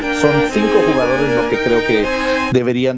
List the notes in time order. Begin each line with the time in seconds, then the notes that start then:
0.00 A#3 D4 A#4 G5
0.48 C4 D#4 G#4 G#5
0.99 A#3 D4 A#4
1.52 D#4 G5
2.00 C4 C5 G#5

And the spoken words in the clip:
son cinco jugadores lo que creo que deberían